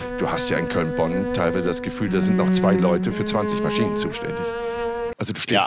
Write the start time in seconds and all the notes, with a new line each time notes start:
0.00 B3
2.06 F#3
3.10 G#3
4.11 A#3